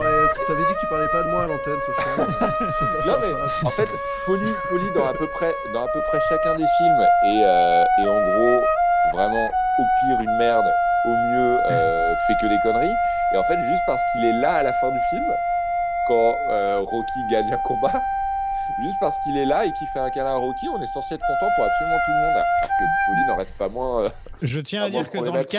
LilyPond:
\new Staff \with { instrumentName = "flute" } { \time 4/4 \tempo 4 = 82 dis''8 cis''8 dis''4 cis''4 dis''4~ | dis''4 cis''2. | dis''4 f''4 fis''4 dis''4 | f''8 fis''16 gis''16 fis''4 f''2~ |
f''1~ | f''2. g''4~ | g''1~ | g''4 f''2 g''4 | }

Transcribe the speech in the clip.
Oh, ouais, t'avais dit que tu parlais pas de moi à l'antenne, pas Non, sympa, mais en fait, Polly, Polly dans, à peu près, dans à peu près chacun des films est, euh, est en gros vraiment au pire une merde, au mieux euh, fait que des conneries. Et en fait, juste parce qu'il est là à la fin du film, quand euh, Rocky gagne un combat, juste parce qu'il est là et qu'il fait un câlin à Rocky, on est censé être content pour absolument tout le monde. Alors que Polly n'en reste pas moins. euh, Je tiens à dire que dans le, problématique.